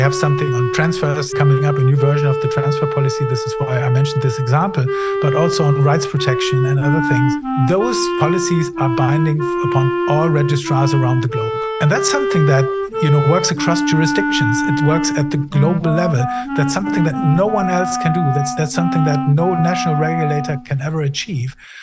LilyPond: \new Staff \with { instrumentName = "clarinet" } { \time 4/4 \tempo 4 = 93 fis'2 g'4 a'4~ | a'2.~ a'8 g'8~ | g'4. fis'4 d'4 c'8 | f'4. e'4 f'4.~ |
f'8 e'4 a'4 g'4. | a'4 d'2. | g8 a8 b8 cis'8 d'8 c'8 b4~ | b4 c'4 b2 | }